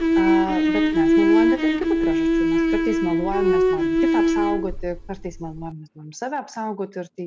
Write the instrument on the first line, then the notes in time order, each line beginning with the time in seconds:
viola
0.00 E4
0.48 D#4
0.93 E4
1.57 D#4
1.83 E4
3.31 F#4
3.78 E4